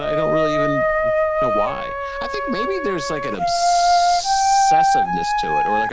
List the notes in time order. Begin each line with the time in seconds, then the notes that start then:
0.00 D#5
1.66 C#5
3.37 F5
4.23 G5
5.05 G#5